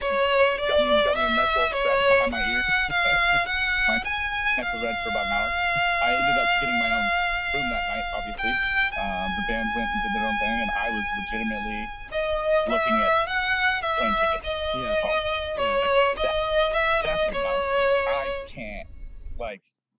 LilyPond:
\new Staff \with { instrumentName = "violin" } { \time 4/4 \tempo 4 = 104 cis''4 d''4 e''4 cis''4 | fis''4 f''4 fis''4 gis''4 | f''1~ | f''2~ f''8 g''4 gis''8~ |
gis''1~ | gis''4 dis''4 e''4 fis''4 | e''4 dis''2 cis''4 | dis''4 e''8 dis''8 cis''2 | }